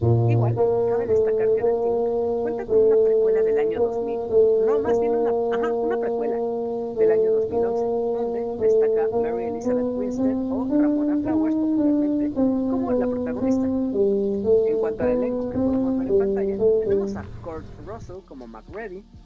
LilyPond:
\new Staff \with { instrumentName = "tuba" } { \time 4/4 \tempo 4 = 112 ais,4 ais4 a4 ais4~ | ais4 a2 ais4 | a4 ais2.~ | ais4 a4 ais2 |
a4 ais4 b4 c'4 | d'4 dis'4 d'4 c'4 | b4 c'4 g4 a4 | b4 c'4 g4 a8 g8 | }